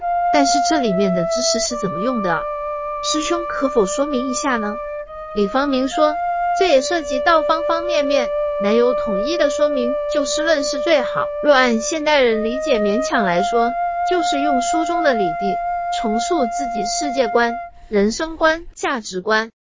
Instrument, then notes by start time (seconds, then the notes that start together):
flute
0.00 F5
0.83 E5
1.69 D5
5.05 D#5
5.90 F5
6.74 D5
12.27 D#5
13.09 F5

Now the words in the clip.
但是这里面的知识是怎么用的？师兄可否说明一下呢？李方明说，这也涉及到方方面面，难有统一的说明。就事论事最好。若按现代人理解勉强来说，就是用书中的理地。重塑自己世界观、人生观、价值观，